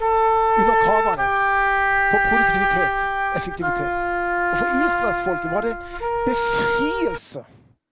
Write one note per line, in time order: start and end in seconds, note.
0.00 1.17 A4
1.17 3.57 G4
3.61 5.99 F4
5.99 7.18 A#4